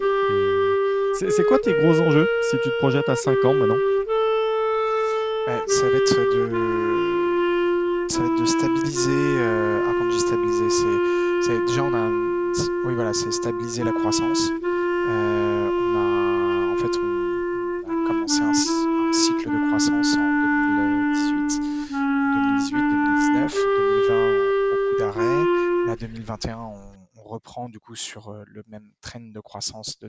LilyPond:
\new Staff \with { instrumentName = "clarinet" } { \time 4/4 \tempo 4 = 74 g'4. gis'8 ais'2 | g'4 a'2 g'4 | f'2 e'4 f'4~ | f'1~ |
f'4 e'4 f'2~ | f'2 e'8 d'8 e'4 | d'2. cis'4 | d'4 g'2 f'4 | }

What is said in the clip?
c'est quoi tes gros enjeux si tu te projettes à 5 ans maintenant? Ça va être de ça va être de stabiliser. Euh, ah, quand je dis stabiliser, c'est, déjà on a, oui voilà, c'est stabiliser la croissance. Euh, on a, en fait, on, a commencé un, cycle de croissance en 2018. Donc 2018, 2019, 2020, gros coup d'arrêt. Là, 2021, on, on, reprend du coup sur euh, le même trend de croissance de